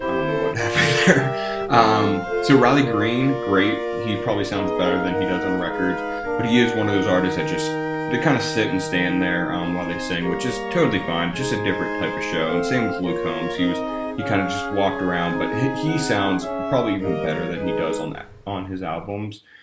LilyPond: <<
  \new Staff \with { instrumentName = "clarinet" } { \time 4/4 \tempo 4 = 106 c''4 d''4 e''4 f''4~ | f''4 d''2. | dis''8 f''8 fis''4 f''4. fis''8~ | fis''4 g''2.~ |
g''4 gis''4 ais''2 | gis''2 f''4 cis''4 | dis''4 f''4 gis''2 | fis''4 e''4 dis''8 cis''8 b'4 | }
  \new Staff \with { instrumentName = "viola" } { \time 4/4 g'8 a'8 ais'2 a'4 | c''4 ais'2. | gis'4 ais'4 b'4 ais'4~ | ais'1~ |
ais'4 c''4 cis''2 | c''2. ais'4~ | ais'8 gis'2.~ gis'8~ | gis'2 ais'4 gis'4 | }
  \new Staff \with { instrumentName = "saxophone" } { \time 4/4 e'4 f'4 g'4 c'4 | f'1 | dis'2. d'4 | dis'1~ |
dis'2 ais2 | dis'2 c'4 f'4 | dis'4 cis'2 dis'4~ | dis'4 cis'4 ais4 dis'4 | }
  \new Staff \with { instrumentName = "tuba" } { \time 4/4 c'4 ais8 a8 g4 f4 | a4 ais2. | b4 ais4 gis4 ais4 | dis1 |
dis'4 c'4 g2 | gis2 a4 ais4 | c'4 cis'2 c'4~ | c'4 cis'4 g4 gis4 | }
>>